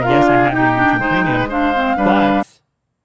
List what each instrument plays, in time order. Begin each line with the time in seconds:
0.00 clarinet F4, oboe A#4, flute F5
0.07 bassoon D4
0.26 oboe G#4
0.50 clarinet D#4, bassoon D#4, oboe G4, flute G5
0.75 clarinet D4
0.98 bassoon G#3, clarinet D#4, oboe C5
1.25 oboe B4
1.48 clarinet D4, oboe C5, flute F5
1.74 clarinet C4
1.96 bassoon G3, clarinet D4, oboe B4